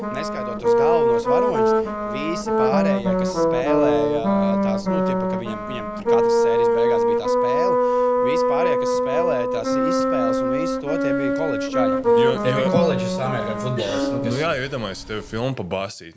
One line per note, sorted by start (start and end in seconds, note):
0.00 0.60 G#3
0.62 1.22 A#3
1.24 1.52 B3
1.52 1.82 A3
1.84 2.44 G#3
2.44 2.70 A3
2.70 3.00 G3
3.04 3.33 F#3
3.33 3.63 E3
3.63 4.22 D3
4.22 4.82 G3
4.84 5.43 F#3
5.43 6.03 G#3
6.04 7.21 A#3
7.21 9.61 B3
9.62 10.82 C4
10.84 11.71 C#4
11.71 12.01 C4
12.03 12.33 A#3
12.34 12.63 G#3
12.63 13.22 F#3
13.22 13.82 G#3
13.86 14.46 C#3